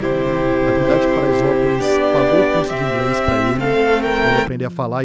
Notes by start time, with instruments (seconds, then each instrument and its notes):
0.00 cello C3, viola E4, violin G4 C5
1.79 cello B3, viola D4, violin D5
2.65 cello C4, viola C4, violin E5
3.57 cello A3, violin A4 F5
4.02 violin A#4 G5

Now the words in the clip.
Caramba, que a legal. comunidade de Paraisópolis pagou o curso de inglês para ele, para ele aprender a falar.